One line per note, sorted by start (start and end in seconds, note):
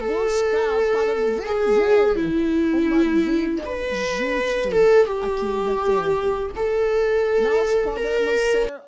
0.00 1.45 A4
1.45 2.15 G#4
2.15 3.60 E4
3.65 4.72 B4
4.72 5.06 A4
5.06 6.50 G4
6.56 7.96 A4
7.96 8.68 A#4